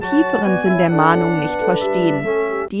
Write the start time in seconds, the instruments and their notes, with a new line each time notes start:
0.00 tuba F#3, trombone F#4, horn C#5, trumpet A5
0.44 tuba B3, horn D5, trumpet G#5
0.65 tuba C#4, trombone E4, horn E5
0.88 trombone D4, tuba D4, horn A4, trumpet F#5
1.14 tuba C#4
1.35 tuba B3, horn B4
1.59 tuba A3
1.80 tuba G3, trumpet E5
2.23 tuba A3, trombone C#4, horn A4
2.48 horn G4